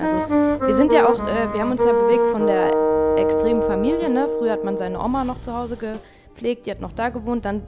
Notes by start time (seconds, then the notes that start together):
0.00 D#4
0.28 D4
0.59 C4
0.87 A#3
1.16 G#3
1.77 A#3
2.37 D#3